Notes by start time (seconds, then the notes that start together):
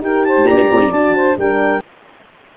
0.00 D#4 G4 A#4 G5
0.24 C5 A5
0.46 D4 D5 A#5
0.70 C4
0.91 D4 F#4 A5
1.15 C5
1.37 G3 D4 A#4 G5